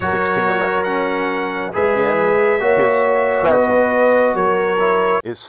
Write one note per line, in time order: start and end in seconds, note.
0.00 1.74 F#3
0.00 0.85 F#4
0.00 1.73 A#4
0.00 0.83 C#5
0.83 1.72 C#4
0.83 1.70 F#5
1.72 2.59 G#3
1.72 2.59 G#4
1.72 2.60 B4
1.72 3.49 E5
2.59 3.46 A#3
2.59 4.77 F#4
2.59 3.48 C#5
3.47 4.34 B3
3.47 4.35 B4
3.47 4.35 D#5
4.34 5.20 F#3
4.34 5.20 A#4
4.34 5.20 C#5
4.79 5.20 E4